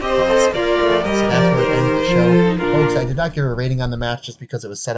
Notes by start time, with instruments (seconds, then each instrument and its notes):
0.00 cello C4, viola G4, violin C5 D#5
0.28 viola A4
0.51 cello A#3, violin F4 D5, viola A#4
0.81 cello A3
1.01 cello G3, viola G4, violin A#4 D#5
1.29 cello F3, violin D5
1.54 cello D#3, violin C5
2.07 cello F3, viola F4
2.30 violin A4
2.46 viola D#4
2.56 cello A#2, viola D4, violin F4 A#4